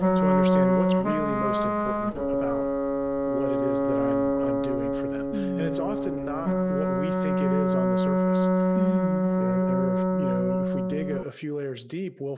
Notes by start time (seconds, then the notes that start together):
0.00 F#3
1.03 G#3
2.14 C#3
6.44 F#3